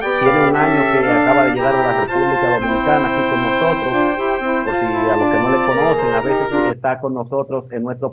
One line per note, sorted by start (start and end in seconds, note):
0.00 0.54 B3
0.00 1.03 G4
0.00 0.53 D5
0.00 0.26 G5
0.26 0.51 F5
0.54 1.05 C#4
0.54 1.57 A4
0.54 1.03 E5
1.03 1.56 D4
1.03 1.54 F5
1.55 2.07 E4
1.55 2.07 G4
1.55 2.09 G4
1.55 2.07 A#5
2.07 2.58 F4
2.07 2.59 F4
2.07 5.18 C5
2.07 2.59 A5
2.58 3.87 C4
2.58 3.88 E4
2.58 4.66 G5
3.88 4.18 D4
3.88 4.13 F4
4.14 4.39 E4
4.14 4.40 G4
4.39 4.65 C4
4.39 4.67 E4
4.66 4.92 F4
4.66 5.71 F4
4.66 5.70 A5
4.92 5.18 E4
5.18 5.44 D4
5.18 5.96 D5
5.44 5.70 C4
5.70 6.23 A#3
5.70 6.24 G#4
5.70 6.73 A#5
5.97 6.21 C5
6.21 6.49 D#4
6.21 6.49 G4
6.21 6.73 A#4
6.49 6.73 D4
6.49 6.73 F4